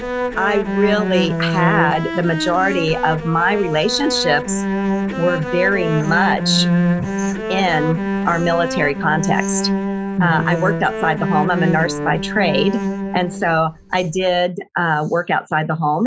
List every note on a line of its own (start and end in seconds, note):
0.00 0.32 B3
0.34 0.65 A3
0.65 0.97 G3
0.97 1.27 F#3
1.27 1.91 E3
1.92 2.24 E4
2.24 2.54 D#4
2.54 2.86 C#4
2.90 3.18 B3
3.18 3.82 A#3
3.82 4.45 B3
4.45 5.09 G3
5.12 5.42 C4
5.42 5.72 B3
5.72 6.04 A3
6.04 6.36 G3
6.39 7.03 F3
7.03 7.35 G3
7.36 7.65 A3
7.65 7.95 B3
7.95 8.27 G3
8.32 8.94 C4
8.94 10.20 G3
10.20 10.84 E3
10.85 11.17 A3
11.17 11.48 G3
11.48 11.80 F#3
11.83 12.13 D3
12.13 13.40 G3